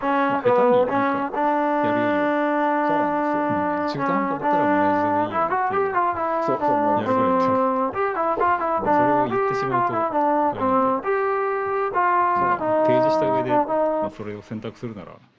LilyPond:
\new Staff \with { instrumentName = "trombone" } { \time 4/4 \tempo 4 = 136 cis'4 b4 cis'4 d'4~ | d'1~ | d'4 cis'4 d'2 | e'8 fis'8 g'8 f'8 e'4 d'4 |
c'2 g'8 e'8 f'8 e'8 | d'4 g'4 f'8 e'8 d'4 | c'4 g'2 f'4~ | f'8 dis'2 d'8 dis'4 | }